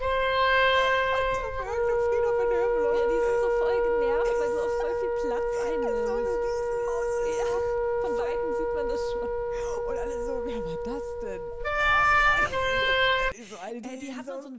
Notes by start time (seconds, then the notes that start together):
0.00 C5
1.65 A#4
11.64 D5
12.52 C5